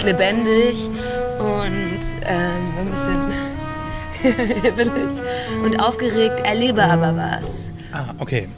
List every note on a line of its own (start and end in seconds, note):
0.00 0.32 B3
0.32 0.96 A3
0.96 1.60 B3
1.60 2.22 E4
2.22 2.87 D#4
2.89 3.53 C#4
3.53 4.18 D#4
4.18 4.49 E4
4.49 4.82 D#4
4.85 5.16 C#4
5.16 5.46 B3
5.46 6.11 A3
6.11 6.76 B3
6.78 7.43 E3